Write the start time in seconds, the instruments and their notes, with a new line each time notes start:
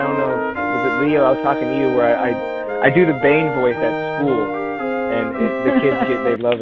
0.00 tuba C4, trombone D#4, horn A4, trumpet C5
0.28 trumpet A#4
0.54 tuba D4, trombone F4, horn A#4, trumpet F5
1.07 trombone D#4, tuba D#4, trumpet G5
1.88 tuba D4
2.14 tuba C4, horn C5
2.39 tuba A#3
2.65 tuba G#3, trumpet F5
3.19 tuba A#3, trombone D4, horn A#4
3.70 tuba D#3, trombone D#4, trumpet G5
4.27 tuba D4, trombone F4, trumpet F5
4.53 trombone G4
4.78 tuba C4, trombone G#4, horn C5
5.33 trombone G4, trumpet E5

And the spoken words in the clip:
don't know, was it Leo? I was talking to you where I I, I do the Bane voice at school, and it, the kids get they love